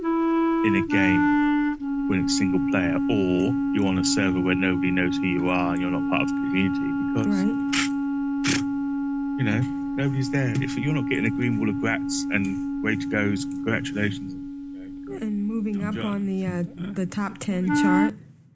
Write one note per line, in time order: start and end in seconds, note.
0.00 0.87 E4
0.87 1.75 D4
1.76 17.65 C#4
17.66 18.10 D4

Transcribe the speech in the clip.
in a game when it's single player, or you're on a server where nobody knows who you are and you're not part of the community because, Right. you know, nobody's there. If you're not getting a green wall of grats and way to goes, congratulations. And moving up on the uh, the top ten chart.